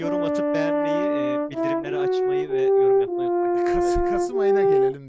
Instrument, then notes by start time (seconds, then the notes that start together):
horn
0.02 D4
1.52 E4
1.85 F#4
2.48 G4
3.06 F4
4.30 G4